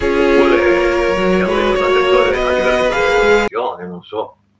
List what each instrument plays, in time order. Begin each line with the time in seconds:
0.00 cello C#4, viola F4, violin G#4 C#5
0.57 cello A#3, violin A#4
1.16 cello F#3, viola F#4
1.45 cello G#3, violin B4
1.75 cello A#3, violin C#5
2.32 cello B3, violin B4 D#5
2.91 cello A#3, viola G#4, violin F5
3.21 cello G#3